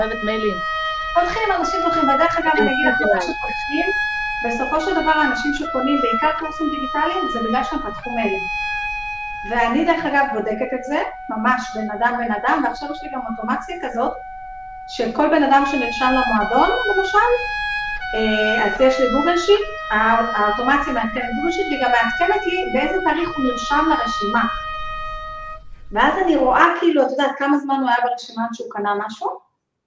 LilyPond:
\new Staff \with { instrumentName = "oboe" } { \time 4/4 \tempo 4 = 75 dis''2 e''4 fis''4 | gis''2 fis''4 e''4 | dis''2 gis''2 | fis''1~ |
fis''2.~ fis''8 gis''8~ | gis''8 fis''4 gis''4 fis''4 e''8~ | e''8 dis''2 fis''4.~ | fis''4 dis''2. | }